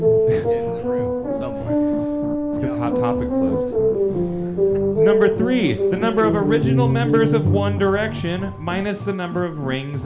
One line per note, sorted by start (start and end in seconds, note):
0.00 0.41 A3
0.44 0.82 A#3
0.82 1.23 B3
1.24 1.65 C#4
1.66 2.90 D4
2.90 3.29 B3
3.29 3.50 C4
3.51 3.71 B3
3.72 3.93 A3
3.93 4.13 G3
4.14 4.55 F3
4.56 4.94 G3
4.94 5.36 A3
5.36 5.77 F#3
5.77 5.98 G3
5.99 6.20 F#3
6.20 6.39 E3
6.39 6.59 D3
6.62 7.02 C3
7.02 7.43 D3
7.43 7.84 G2